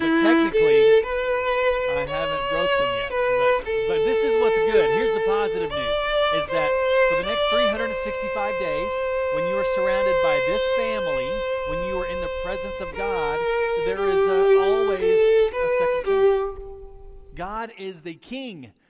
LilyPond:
\new Staff \with { instrumentName = "violin" } { \time 4/4 \tempo 4 = 116 e'4 a'4 b'2 | cis''2 b'4 a'4~ | a'2. d''4~ | d''8 c''4. d''4 c''4~ |
c''1~ | c''1~ | c''4 ais'2 g'4~ | g'4 a'4 b'4 g'4 | }